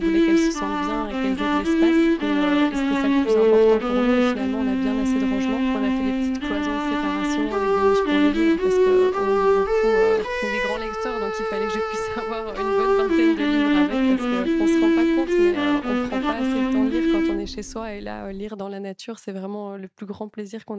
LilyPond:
\new Staff \with { instrumentName = "viola" } { \time 4/4 \tempo 4 = 110 e'4 d'4 c'8 d'8 e'4 | d'4 cis'4 a4 b4 | c'2.~ c'8. d'16~ | d'4.~ d'16 g'4 d'8 e'8 fis'16~ |
fis'8. g'4 a'4 b'4 a'16~ | a'2. g'4 | e'8 d'4 c'8 b8 e'4. | f'8 d'8 b8 c'16 d'16 c'4 e'4 | }